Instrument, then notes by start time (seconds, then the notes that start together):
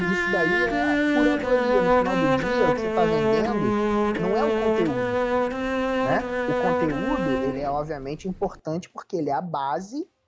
cello
0.00 F4
0.70 D4
1.43 B3
2.06 C4
2.42 B3
2.76 A3
3.46 G#3
4.17 A3
4.86 B3
5.51 C4
6.20 B3
6.90 C4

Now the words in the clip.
Isso daí é curadoria. No final do dia, o que você está vendendo não é o conteúdo. Né? O conteúdo, ele é obviamente importante porque ele é a base